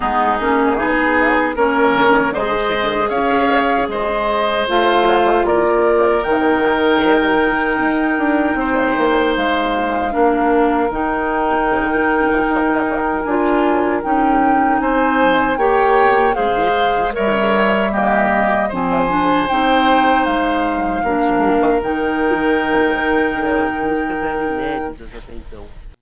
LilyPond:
<<
  \new Staff \with { instrumentName = "flute" } { \time 4/4 \tempo 4 = 77 gis'2 cis''4 dis''4 | f''4 dis''4 f''4 d''4 | g''1 | f''2 g''2~ |
g''4 gis''4 g''4 gis''4 | g''4 f''4 e''4 dis''4 | gis''4 g''4 f''2 | g''1 | }
  \new Staff \with { instrumentName = "oboe" } { \time 4/4 dis'4 gis'4 ais'4 c''4 | cis''4 c''2 ais'4~ | ais'2. c''4~ | c''4 ais'2.~ |
ais'2. c''4 | cis''4 c''4 cis''4 g'4 | c''2. ais'4~ | ais'1 | }
  \new Staff \with { instrumentName = "clarinet" } { \time 4/4 b8 cis'8 dis'4 cis'4 gis'4~ | gis'2 f'2 | dis'1~ | dis'4 d'4 dis'2~ |
dis'4 f'4 dis'2 | g'4 gis'4 ais'4 ais4 | c'8 d'8 dis'2 d'4 | dis'1 | }
  \new Staff \with { instrumentName = "bassoon" } { \time 4/4 gis8 ais8 b4 ais4 gis4 | cis'4 gis4 a4 ais4 | dis2 dis'8 d'8 c'8 ais8 | gis4 ais4 dis2 |
dis'4 d'4 cis'4 c'4 | ais4 gis4 g2 | f4 c'4 gis4 ais4 | dis1 | }
>>